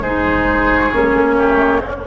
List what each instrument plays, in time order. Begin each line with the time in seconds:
0.00 bassoon G#3, clarinet D#4, oboe G#4, flute C5
0.93 bassoon A#3, clarinet C#4, flute C#5
1.37 oboe G4